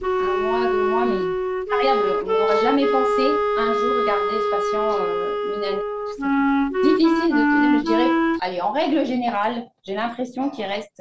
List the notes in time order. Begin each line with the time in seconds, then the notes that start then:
0.01 F#4
1.66 G#4
2.26 A4
2.79 G#4
6.17 C#4
6.70 F#4
7.00 E4
7.28 D4
7.82 E4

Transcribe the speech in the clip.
un mois, deux mois, mais hmm. variable. On n'aurait jamais pensé un jour garder ce patient euh, une année. Tout à fait difficile de te dire, mais je dirais, allez, en règle générale, j'ai l'impression qu'il reste